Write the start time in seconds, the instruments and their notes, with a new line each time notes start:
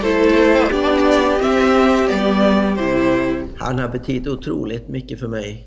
0.00 cello A3, viola E4, violin A4 C5
0.69 cello B3, viola D4, violin G4 D5
1.39 viola C4, cello C4, violin E5
2.07 cello G3, viola B3, violin D5
2.75 cello C3, viola E4, violin C5